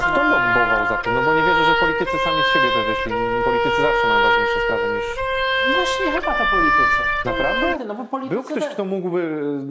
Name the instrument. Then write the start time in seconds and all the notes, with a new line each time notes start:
oboe
0.00 F4
1.04 A#4
2.05 C5
3.09 A#4
5.16 C5
6.22 D5
7.25 C5